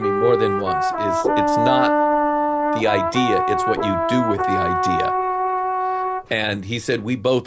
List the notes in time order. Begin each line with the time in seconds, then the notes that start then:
0.00 G4
0.65 F#4
0.93 E4
1.26 D4
2.83 E4
3.14 F#4
3.79 E4
4.38 F#4